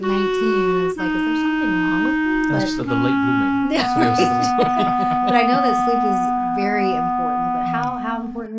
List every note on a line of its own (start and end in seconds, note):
0.00 0.94 F#4
0.95 2.83 D#4
2.83 3.75 C#4
3.75 8.43 B3